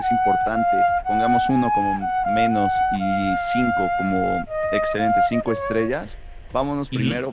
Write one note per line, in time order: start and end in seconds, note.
0.00 0.49 F#5
0.52 1.01 F5
1.02 1.48 F#5
1.48 1.98 G#5
1.99 2.24 F#5
2.24 2.48 F5
2.48 2.97 F#5
2.98 4.46 F5
4.46 4.95 D#5
4.96 5.30 F5
5.30 5.42 D#5
5.45 5.94 C#5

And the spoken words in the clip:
es importante, pongamos uno como menos y cinco como excelente, cinco estrellas. Vámonos primero